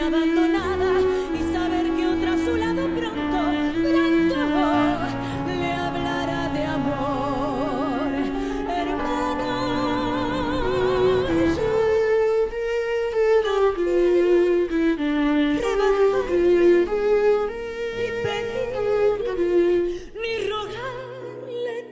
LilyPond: \new Staff \with { instrumentName = "viola" } { \time 4/4 \tempo 4 = 96 e'4 fis'4 e'2~ | e'4 d'4 e'4 d'4 | cis'1~ | cis'2 d'2~ |
d'4 fis'4 e'8 a'4. | ais'4 a'8 g'8 f'4. e'8 | d'4 g'4 f'4 gis'4 | ais'2 gis'8. fis'16 f'4 | }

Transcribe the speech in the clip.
abandonada y saber que otra a su lado pronto, pronto le hablará de amor. pedirle, ni rogarle,